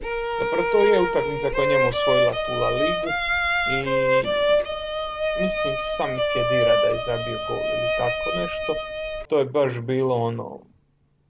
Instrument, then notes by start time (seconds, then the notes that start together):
violin
0.02 A#4
1.52 C5
1.92 D5
2.33 D#5
3.06 F5
3.85 C5
4.23 D5
4.64 D#5
6.17 D5
6.93 D#5